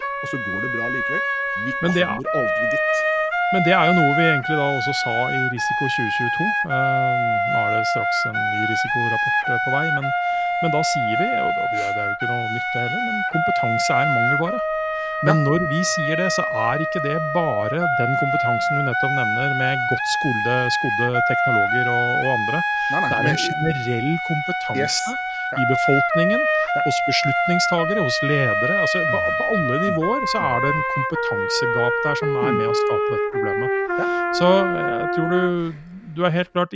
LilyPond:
\new Staff \with { instrumentName = "trumpet" } { \time 4/4 \tempo 4 = 54 cis''2 dis''4 f''4 | fis''4 gis''4 f''4. fis''8 | gis''8 fis''8 f''2 fis''4 | f''4 dis''2. |
f''4 fis''4 gis''4 f''8 fis''8 | gis''4 fis''2 f''8 dis''8 | f''4 dis''2 c''4 | ais'4 gis'4 g'8 f'4. | }